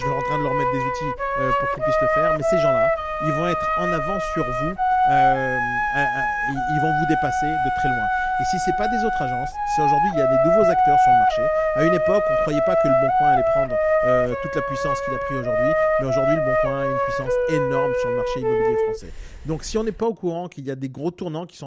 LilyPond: \new Staff \with { instrumentName = "flute" } { \time 4/4 \tempo 4 = 101 b'2 cis''4 dis''4 | e''4 dis''2. | fis''4 gis''2 fis''4~ | fis''1 |
gis''4 e''4 fis''4 dis''4~ | dis''4 e''4 fis''8 e''8 dis''4 | cis''2 dis''4 e''8 dis''8 | cis''4 b'2 a'4 | }